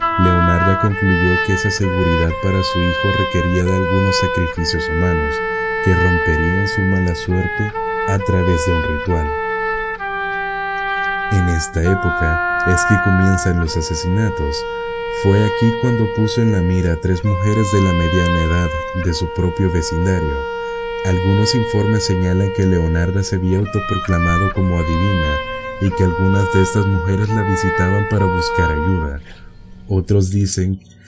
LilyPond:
\new Staff \with { instrumentName = "oboe" } { \time 4/4 \tempo 4 = 66 e'4 a'4 b'8 c''4. | b'4 a'2. | gis'8 a'8 b'4 a'4 g'4~ | g'4 f'2 ais'4~ |
ais'2. c''4~ | c''4 ais'2.~ | ais'2 dis''8 d''8 c''4~ | c''8 ais'4. a'4 ais'4 | }